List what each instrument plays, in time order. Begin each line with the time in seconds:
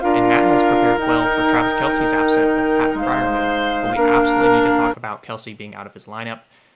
0.00 bassoon D4, clarinet F4, oboe A#4, flute F5
0.97 bassoon D#4, clarinet D#4, flute G5
1.97 bassoon D#3
2.94 bassoon G#3, flute F5
3.01 oboe C5
3.95 bassoon A#3, clarinet D4, oboe A#4